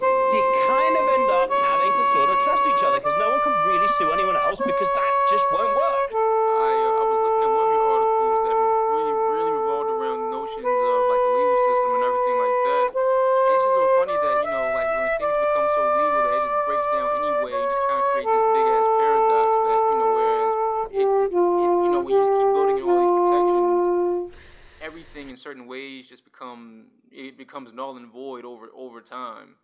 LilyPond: \new Staff \with { instrumentName = "saxophone" } { \time 4/4 \tempo 4 = 79 c''2 cis''2 | d''2 cis''2 | a'1~ | a'2 b'2~ |
b'4 c''4. d''8 e''4 | d''2. cis''4 | a'2.~ a'8 g'8 | f'4 g'4 f'2 | }